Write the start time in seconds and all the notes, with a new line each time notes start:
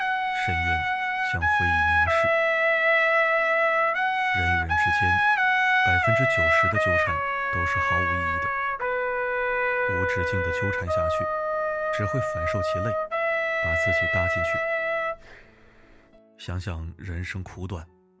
0.00 F#5
1.40 G#5
2.06 E5
3.95 F#5
4.68 G#5
5.37 F#5
6.03 E5
6.74 D#5
7.07 C#5
8.80 B4
10.86 D#5
13.10 E5